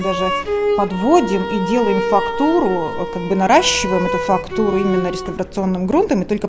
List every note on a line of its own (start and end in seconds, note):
0.00 0.45 C#5
0.45 0.90 G#4
0.90 3.55 A#4
3.55 4.45 B4
4.50 5.40 F#4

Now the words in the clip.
даже подводим и делаем фактуру, как бы наращиваем эту фактуру именно реставрационным грунтом, и только